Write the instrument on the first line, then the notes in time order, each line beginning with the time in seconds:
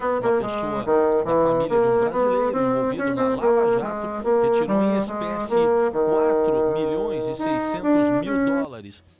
bassoon
0.00 B3
0.22 A#3
0.41 G#3
0.85 D#3
1.24 E3
1.69 A#3
2.11 B3
2.52 C4
2.98 C#4
3.16 C4
3.40 A#3
3.81 G#3
4.23 A#3
4.67 G3
5.06 G#3
5.49 A#3
5.92 D#3
7.38 D#4
7.82 D4
8.24 C#4